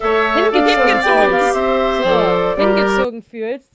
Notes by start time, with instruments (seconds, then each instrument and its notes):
0.00 bassoon A3, clarinet A4, oboe C#5, flute E5
0.51 bassoon D4, oboe D5, flute F5
0.78 bassoon C4
1.02 bassoon B3, clarinet G4, flute G5
1.31 flute F5
1.53 bassoon C4, oboe C5, flute E5
2.04 bassoon F3, clarinet A4, flute D5
2.56 bassoon G3, clarinet G4, oboe A#4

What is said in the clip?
Hingezogen. Hingezogen. Fühlst. So, hingezogen fühlst.